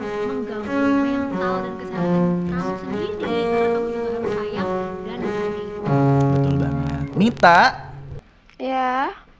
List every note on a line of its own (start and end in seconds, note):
0.00 0.65 G#3
0.66 1.31 C#4
1.31 1.96 F#3
1.96 2.60 F3
2.60 2.90 F#3
2.90 3.23 G#3
3.26 4.24 A#3
4.26 4.57 G#3
4.57 5.22 F#3
5.24 5.86 G#3
5.86 7.17 C#3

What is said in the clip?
mengganggu mental dan kesehatan kamu sendiri karena kamu juga harus sayang dan menghargai kamu sendiri. Betul banget. Mita, Ya,